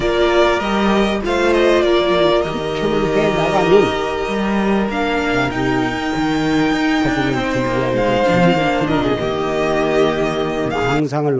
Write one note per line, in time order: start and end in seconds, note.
0.00 0.59 A#3
0.00 0.61 F4
0.00 1.20 A#4
0.00 0.59 D5
0.59 1.21 G3
0.59 1.22 G4
0.59 1.20 D#5
1.22 1.83 A3
1.22 2.45 F4
1.22 1.85 C5
1.22 1.52 F5
1.52 1.82 D#5
1.82 2.44 A#3
1.82 7.36 A#4
1.82 2.42 D5
2.42 4.27 D#3
2.42 4.90 G4
2.42 4.87 D#5
4.27 4.88 G3
4.88 5.50 A#3
4.88 5.51 D4
4.88 5.50 F5
5.50 6.11 D#4
5.50 8.26 D#4
5.50 7.95 G5
6.15 6.71 D#3
6.71 7.02 D#4
7.06 7.34 D4
7.34 7.64 C4
7.34 8.89 C5
7.66 7.92 A#3
7.92 8.23 G#3
7.92 8.86 F5
8.26 8.54 F3
8.26 8.40 D4
8.40 8.56 C4
8.54 8.85 A#3
8.54 9.17 D4
8.85 9.16 A#2
8.85 9.02 A#4
8.85 10.70 D#5
9.02 9.18 G#4
9.17 11.00 D#3
9.17 11.00 A#3
9.17 10.72 G4
10.70 11.00 G#4
10.70 11.00 F5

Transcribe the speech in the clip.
먹고 알수 없는 그렇게만 해 나가면 나중에는 화두를 들지 않아도 제절로 들어지고 망상을